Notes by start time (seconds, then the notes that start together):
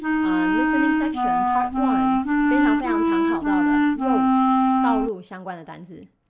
0.00 D#4
1.13 B3
1.70 C4
2.24 D4
2.83 E4
3.40 D4
3.96 C4